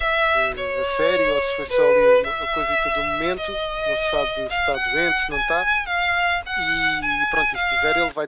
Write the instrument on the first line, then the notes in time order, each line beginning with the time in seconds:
violin
0.00 E5
0.56 C#5
1.70 B4
2.24 E5
3.36 D#5
4.50 F5
4.74 F#5
5.31 G#5
5.86 F5
6.45 F#5
7.01 G#5
7.54 F5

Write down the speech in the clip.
uh, a sério ou se foi só ali uma coisita do momento, não se sabe se está doente, se não está. E pronto, e se tiver, ele vai